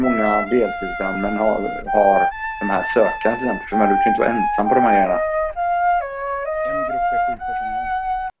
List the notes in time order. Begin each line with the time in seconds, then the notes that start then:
0.02 E5
0.45 F5
1.86 G5
2.30 A5
3.71 G5
4.16 G#5
4.64 G5
5.05 D#5
5.55 F5
6.00 C#5
6.45 D#5
6.89 F5
7.38 F#5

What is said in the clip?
många deltidsbrandmän har, har de här sökarna till exempel? För du kan ju inte vara ensam på de här grejerna. En grupp är sju personer.